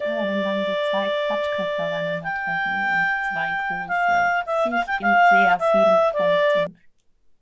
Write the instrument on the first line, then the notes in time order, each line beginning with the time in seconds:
clarinet
0.00 D5
2.23 G5
3.88 F5
4.46 E5
4.70 F5
4.86 G5
5.01 F5
5.59 E5
6.13 D5